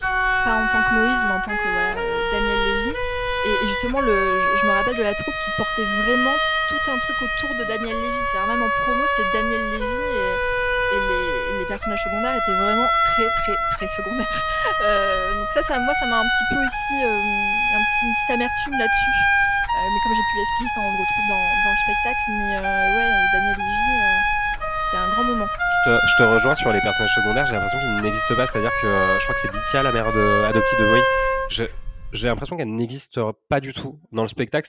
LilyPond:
\new Staff \with { instrumentName = "oboe" } { \time 4/4 \tempo 4 = 61 fis'4. gis'8 ais'4 b'4 | cis''4 dis''2. | cis''2 b'2 | e''2 dis''2 |
fis''4 gis''2 g''4 | ais''4 gis''2 g''4 | gis''4 dis''4 f''4 fis''4 | f''8 dis''8 cis''4 dis''8 cis''8 c''4 | }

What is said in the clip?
pas en tant que Moïse, mais en tant que voilà Daniel Lévy. Et, justement, le, je, me rappelle de la troupe qui portait vraiment tout un truc autour de mm. Daniel Lévy. C'est même en promo, c'était Daniel Lévy et, et les, les, personnages secondaires étaient vraiment très très très secondaires. Euh, donc ça, ça, moi, ça m'a un petit peu aussi euh, un petit, une petite amertume là-dessus. Euh, mais comme j'ai pu l'expliquer quand on le retrouve dans, dans le spectacle, mais euh, ouais, Daniel Lévy. c'était un grand moment. Je te, je te rejoins sur les personnages secondaires. J'ai l'impression qu'ils n'existent pas. C'est-à-dire que je crois que c'est Bithia, la mère de, adoptive de Moïse. Je, j'ai l'impression qu'elle n'existe pas du tout dans le spectacle.